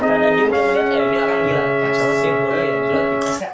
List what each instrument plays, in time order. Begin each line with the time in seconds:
0.00 tuba C4, trombone D#4, horn G#4, trumpet D#5
0.48 tuba C#4, trombone C#4, trumpet F5
0.75 trumpet F#5
0.98 trumpet E5
1.45 tuba C#3
2.91 tuba C#4